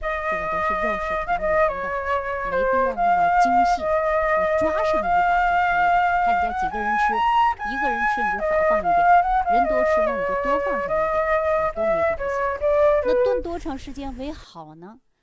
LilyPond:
\new Staff \with { instrumentName = "flute" } { \time 4/4 \tempo 4 = 143 dis''2. f''16 dis''8. | cis''2 c''4 f''4~ | f''4 dis''2. | f''2.~ f''8 fis''8 |
gis''4 ais''4 gis''2 | dis''4 f''4 fis''8 f''8 dis''4 | cis''2 dis''2 | e''4 cis''4 d''4 b'4 | }